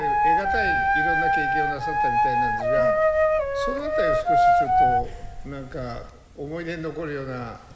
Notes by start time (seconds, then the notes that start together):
0.00 G#5
0.43 G5
1.78 G#5
2.60 D#5
3.39 C#5
3.82 D#5
4.24 F5
4.64 F#5